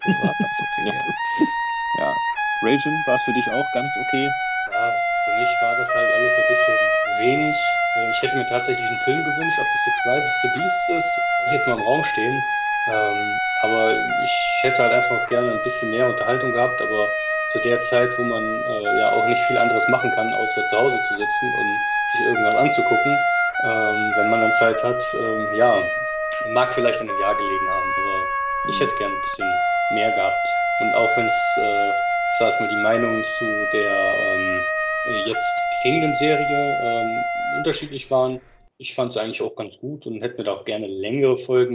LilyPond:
\new Staff \with { instrumentName = "trumpet" } { \time 4/4 \tempo 4 = 51 gis''4 ais''4 gis''4 fis''4 | f''4 dis''4 f''4 fis''4 | gis''8 fis''8 f''4 gis''4 fis''4 | f''4 dis''2. |
f''4 fis''4 gis''4 f''4 | fis''8 f''8 dis''2 cis''4~ | cis''4 f''2. | dis''2 f''2 | }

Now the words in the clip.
War ganz okay, ja. ja. Ragen, war es für dich auch ganz okay? Ja, für mich war das halt alles ein bisschen wenig. Äh, ich hätte mir tatsächlich einen Film gewünscht, ob das jetzt Rise of the Beasts ist. Lass ich jetzt mal im Raum stehen. Ähm, aber ich hätte halt einfach gerne ein bisschen mehr Unterhaltung gehabt, aber zu der Zeit, wo man äh, ja auch nicht viel anderes machen kann, außer zu Hause zu sitzen und sich irgendwas anzugucken, ähm, wenn man dann Zeit hat, ähm, ja, mag vielleicht in einem Jahr gelegen haben, aber ich mhm. hätte gern ein bisschen mehr gehabt. Und auch wenn es, äh, ich sage mal, die Meinungen zu der ähm, jetzt Kingdom-Serie ähm, unterschiedlich waren, ich fand es eigentlich auch ganz gut und hätte mir da auch gerne längere Folgen